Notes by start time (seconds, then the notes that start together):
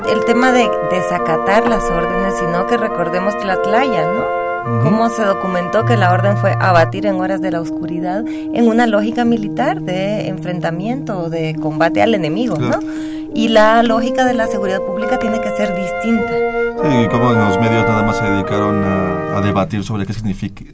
0.00 A3 F4 C5 F5
0.61 D#5
1.15 A#3 A#4 D5
2.89 D#5
3.48 A3 C5 F5
4.61 A#3 A#4 D5
5.80 A#2
6.93 D#4 G5
9.25 D#3
11.53 D#4
13.30 D4
13.83 C4 C5
14.43 A#3
14.98 G#3 F5
16.16 A#3 A#4
16.75 D4 D#5
17.05 C4
17.31 D4 F5
18.43 D#3 G4 D#5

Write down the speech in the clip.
el tema de desacatar las órdenes, sino que recordemos Tlatlaya, ¿no? cómo se documentó que la orden fue abatir en horas de la oscuridad en una lógica militar de enfrentamiento o de combate al enemigo, ¿no? Y la lógica de la seguridad pública tiene que ser distinta. Sí, y como en los medios nada más se dedicaron a, debatir sobre qué, significa,